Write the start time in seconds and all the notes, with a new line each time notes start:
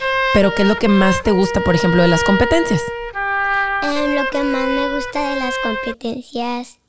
0.00 C5
0.40 A#4
0.83 C5
1.23 A#4
3.13 G4
3.94 C5
4.33 B4
5.14 C5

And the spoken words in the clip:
Pero ¿qué es lo que más te gusta, por ejemplo, de las competencias? Em, lo que más me gusta de las competencias